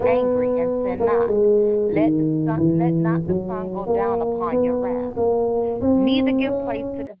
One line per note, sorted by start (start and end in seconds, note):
0.00 0.96 B3
0.99 1.27 A#3
1.27 1.91 G#3
1.91 2.56 D#3
2.57 3.21 E3
3.27 3.86 F#3
3.86 4.50 A#3
4.50 5.15 B3
5.16 5.81 A#3
5.81 6.44 C4
6.44 7.07 C#4